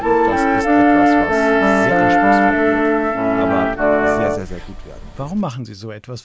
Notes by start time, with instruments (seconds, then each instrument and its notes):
0.00 bassoon A#3, clarinet E4, oboe A4, flute A5
0.31 bassoon C#4, flute G5
0.62 clarinet D4, bassoon D4, flute F5
1.27 bassoon A3, clarinet C#4, flute E5
1.59 bassoon G3
1.87 bassoon F3, clarinet D4, flute F5
2.21 bassoon G3
2.51 bassoon A3, flute E5
3.12 bassoon A2, clarinet C#4
3.46 oboe G4
3.75 bassoon D3, clarinet A3, oboe F#4, flute D5